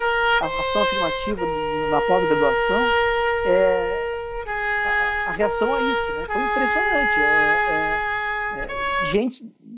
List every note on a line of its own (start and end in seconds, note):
0.00 0.42 A#4
0.42 1.33 C5
1.37 4.46 A#4
4.46 5.37 G#4
5.40 6.28 A#4
6.28 8.68 G#4
8.68 9.13 C#5